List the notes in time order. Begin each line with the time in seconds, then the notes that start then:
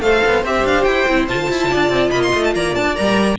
0.00 A3 A4 C5 F5
0.26 B3
0.43 C4 G4 E5
0.64 D4 F5
0.83 E4 G5
1.07 C4 E4
1.27 F4 A5
1.50 E4
1.70 D4 D5
1.89 C4
2.10 A#3 D#5 B5
2.22 C6
2.34 A3
2.43 A5
2.54 A#3 D5 A#5
2.75 D4 A5
2.95 G3 A#4 A#5